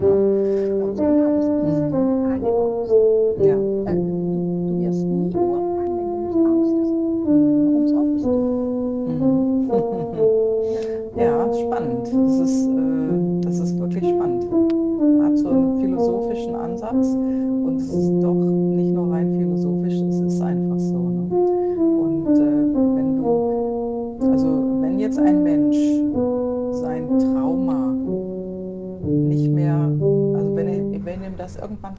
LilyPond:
\new Staff \with { instrumentName = "tuba" } { \time 4/4 \tempo 4 = 62 g4 d'4 c'8 ais8 a8 g8 | f4. f'4 e'4 d'8~ | d'8 b4 c'8 ais8 a4 ais8~ | ais8 c'4 f4 f'8 e'8 d'8 |
c'8 ais4 c'4 f4.~ | f2 f'8 e'8 d'8 c'8 | ais4 c'4 d'4 b4 | c'4 fis4 d4 g4 | }